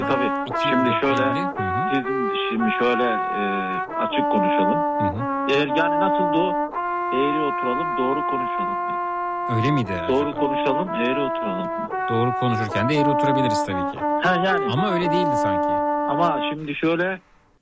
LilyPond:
\new Staff \with { instrumentName = "trombone" } { \time 4/4 \tempo 4 = 116 cis'4 e'4 cis'4 fis'4 | g'4 fis'2~ fis'8 e'8 | d'2 cis'4 d'4~ | d'4 f'2.~ |
f'2. e'4 | d'4 e'2 fis'4~ | fis'8 e'8 d'4. cis'8 d'8 fis'8 | g'8 fis'16 e'16 d'2. | }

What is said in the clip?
yıldır- tabii. iki Şimdi şöyle evli. Hı hı. siz şimdi şöyle e, açık konuşalım. Hı hı. Eğer yani nasıldı o? Eğri oturalım, doğru konuşalım mıydı? Öyle miydi Doğru acaba? konuşalım, eğri oturalım. Doğru konuşurken de eğri oturabiliriz tabii ki. Ha yani Ama öyle değildi sanki. ama şimdi şöyle